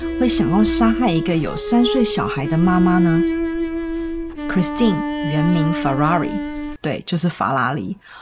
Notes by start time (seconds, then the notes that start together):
0.00 E4
1.47 G#4
2.43 E4
4.35 D4